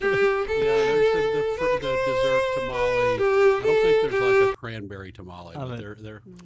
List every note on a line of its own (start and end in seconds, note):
0.00 0.46 G4
0.47 1.57 A4
1.57 1.80 B4
1.82 2.72 C5
2.72 3.17 B4
3.18 3.63 G4
3.63 4.08 A4
4.11 4.55 G4